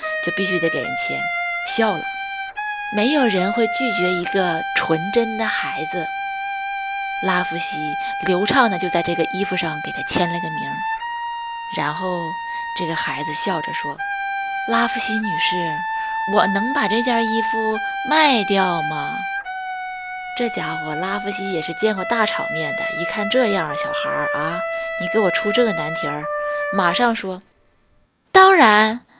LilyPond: \new Staff \with { instrumentName = "trumpet" } { \time 4/4 \tempo 4 = 71 dis''4 f''4 g''4 gis''4 | f''4 g''2.~ | g''1 | a''4 ais''2.~ |
ais''8 g''4. a''2~ | a''4 g''2 fis''4~ | fis''2 e''2 | d''4 e''2 d''4 | }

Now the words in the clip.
就必须得给人签，笑了。没有人会拒绝一个纯真的孩子。拉夫西流畅的就在这个衣服上给他签了个名，然后这个孩子笑着说：“拉夫西女士，我能把这件衣服卖掉吗？”这家伙拉夫西也是见过大场面的，一看这样，小孩儿啊，你给我出这个难题儿，马上说：“当然，